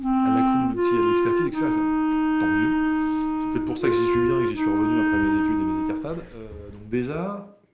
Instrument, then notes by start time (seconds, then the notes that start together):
clarinet
0.00 C4
0.74 F4
1.51 D#4
3.78 F4
4.53 D#4